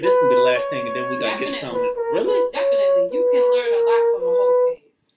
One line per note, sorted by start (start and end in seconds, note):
0.02 0.55 B4
0.55 1.67 C#5
1.71 1.95 B4
1.95 2.24 A#4
2.24 2.52 B4
2.53 3.09 C#5
3.10 3.63 B4
3.63 4.18 A#4
4.18 4.74 B4